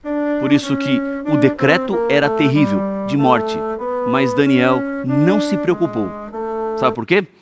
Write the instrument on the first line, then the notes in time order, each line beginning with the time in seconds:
bassoon
0.03 D4
0.61 C#4
1.24 D4
1.58 C4
1.91 A#3
2.20 A3
2.53 G3
3.17 A3
3.78 B3
4.43 C#4
5.07 D4
5.68 G#3
6.31 A3